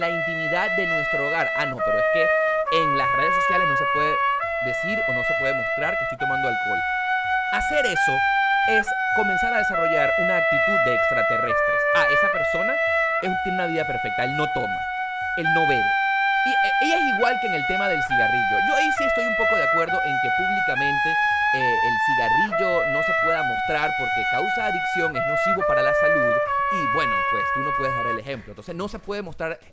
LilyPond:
\new Staff \with { instrumentName = "trumpet" } { \time 4/4 \tempo 4 = 68 e''2 dis''4 cis''4~ | cis''4 e''2 fis''4~ | fis''4 g''4 fis''4 e''4~ | e''4 d''4 e''4 fis''4~ |
fis''4. g''2 fis''8~ | fis''8 g''4 e''4 fis''4 gis''8~ | gis''8 a''4 e''4 fis''4.~ | fis''8 e''8 d''4 cis''2 | }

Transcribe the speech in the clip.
la intimidad de nuestro hogar. Ah, no, pero es que en las redes sociales no se puede decir o no se puede mostrar que estoy tomando alcohol. Hacer eso es comenzar a desarrollar una actitud de extraterrestres. Ah, esa persona tiene una vida perfecta, él no toma, él no bebe, y eh, ella es igual que en el tema del cigarrillo. Yo ahí sí estoy un poco de acuerdo en que públicamente eh, el cigarrillo no se pueda mostrar porque causa adicción, es nocivo para la salud y bueno, pues tú no puedes dar el ejemplo. Entonces no se puede mostrar